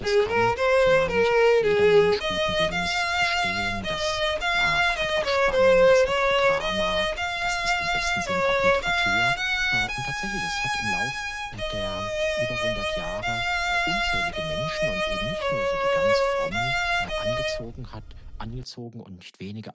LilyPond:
\new Staff \with { instrumentName = "violin" } { \time 4/4 \tempo 4 = 109 gis'8 ais'8 c''4 ais'4 gis'4 | dis''4 f''2 dis''4 | f''4 dis''8 cis''8 c''4 cis''4 | dis''4 f''2 cis''4 |
f''4 fis''4 gis''2~ | gis''4 dis''2. | f''2 dis''2 | cis''2 f''4 dis''4 | }